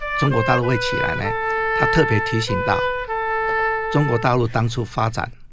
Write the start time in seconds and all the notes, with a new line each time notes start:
0.00 D5
0.30 C5
0.62 B4
1.22 A4
2.47 B4
3.07 A4